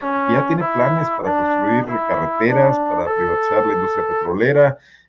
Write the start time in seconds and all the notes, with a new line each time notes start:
0.01 C#4
0.60 E4
1.25 D4
1.87 E4
2.48 D4
3.05 A4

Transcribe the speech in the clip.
y que ya tiene planes para construir carreteras, para privatizar la industria petrolera,